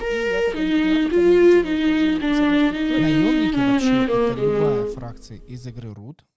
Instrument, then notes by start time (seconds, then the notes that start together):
viola
0.00 A#4
0.54 D#4
1.11 F4
1.64 D#4
2.21 D4
2.72 D#4
3.53 C#4
3.80 C4
4.07 A#3
4.37 G#3